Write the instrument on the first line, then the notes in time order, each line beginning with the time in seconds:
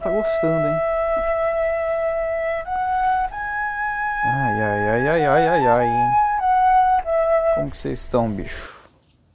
flute
0.00 E5
2.64 F#5
3.30 G#5
5.17 F#5
5.45 G#5
5.59 A5
5.76 G#5
6.38 F#5
7.04 E5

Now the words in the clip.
tá gostando, hein? Ai, ai, ai, ai, ai, ai, ai, hein? Como que vocês estão, bicho?